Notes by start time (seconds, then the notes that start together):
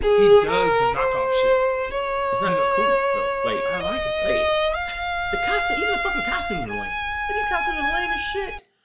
0.02 G#4
0.47 A#4
0.95 C5
1.90 C#5
3.80 D#5
4.74 F5
6.68 G#5